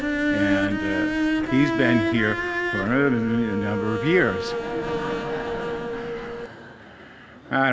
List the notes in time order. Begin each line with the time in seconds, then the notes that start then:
0.00 D4
0.71 D#4
1.46 E4
2.16 F4
2.86 A#3